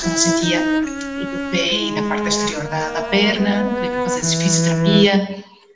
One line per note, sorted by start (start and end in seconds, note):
0.01 0.42 E4
0.42 0.83 D#4
0.83 1.67 C#4
1.69 2.51 G#3
2.51 3.36 A#3
3.36 4.21 B3
4.21 5.06 E3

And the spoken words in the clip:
que não sentia do pé e da parte exterior da, da perna, tive que fazer fisioterapia,